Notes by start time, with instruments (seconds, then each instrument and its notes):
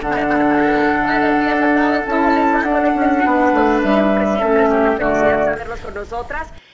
0.00 bassoon D3, clarinet D4, oboe A4, flute F#5
1.45 bassoon D4
2.06 bassoon C#4, clarinet E4, flute A5
2.62 bassoon D4, clarinet D4, flute F#5
2.94 bassoon C#4
3.24 bassoon B3, oboe B4
3.52 bassoon A3
3.81 bassoon G3, flute E5
4.38 bassoon A3, clarinet C#4, oboe A4
4.70 oboe G4
4.97 bassoon D3, clarinet A3, oboe F#4, flute D5